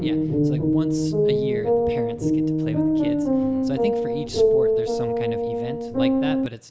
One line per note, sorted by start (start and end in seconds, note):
0.00 0.27 D#3
0.30 0.57 D3
0.58 1.11 D#3
1.11 1.64 G#3
1.64 2.18 A#3
2.21 2.74 D#3
2.74 2.99 D#4
2.99 3.24 D4
3.24 3.76 C4
3.76 4.30 A#3
4.34 4.86 A3
4.86 5.93 A#3
5.94 6.46 C4